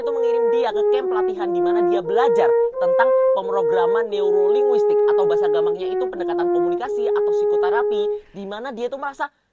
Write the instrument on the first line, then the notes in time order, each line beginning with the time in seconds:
horn
0.00 A#4
0.69 G#4
1.00 F#4
1.35 F4
2.04 A#4
2.72 C5
3.41 A#4
4.08 G#4
5.78 F#4
6.14 F4
6.84 G#4